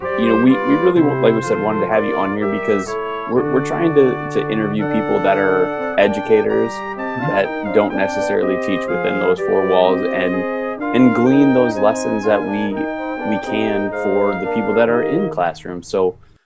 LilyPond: <<
  \new Staff \with { instrumentName = "trumpet" } { \time 4/4 \tempo 4 = 125 d''8 c''8 d''4 c''2 | d''4 e''4 cis''4 d''4~ | d''2 fis''2~ | fis''8 g''4 ais''4 a''4 g''8 |
f''8 g''4 dis''4 f''4 d''8~ | d''8 dis''2 f''4 g''8~ | g''8 gis''2 g''4.~ | g''4 f''2 dis''4 | }
  \new Staff \with { instrumentName = "horn" } { \time 4/4 c''4 b'4 g'4 a'4 | ais'2 a'2~ | a'2 d''2~ | d''2~ d''8 dis''8 f''8 ais'8 |
c''8 d''4 c''2 b'8~ | b'8 c''2 ais'4.~ | ais'8 c''4 ais'4. c''8 d''8 | g'4 c''4 ais'8 gis'8 g'4 | }
  \new Staff \with { instrumentName = "trombone" } { \time 4/4 g'4 f'4 e'4 f'4~ | f'4 g'4 e'4 fis'4~ | fis'2 a'2~ | a'8 d'4 g'4. f'8 dis'8~ |
dis'8 d'4 g'4 gis'4 g'8~ | g'4. gis'4 f'4 dis'8~ | dis'4. f'8 d'8 dis'4 d'8 | dis'2 d'4 ais4 | }
  \new Staff \with { instrumentName = "tuba" } { \time 4/4 g2 c4 f4 | ais4 g4 a4 d4~ | d2 d'2 | c'8 ais8 a8 g4 c'8 d'8 dis'8 |
d'8 c'8 b8 c'4 f4 g8~ | g8 c'2 d'4 dis'8 | d'8 c'4 d'8 ais8 dis'4 b8 | c'8 ais8 gis4 ais4 dis4 | }
>>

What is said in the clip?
you know we we really like we said wanted to have you on here because we're we're trying to to interview people that are educators mm-hmm. that don't necessarily teach within those four walls and and glean those lessons that we we can for the people that are in classrooms. So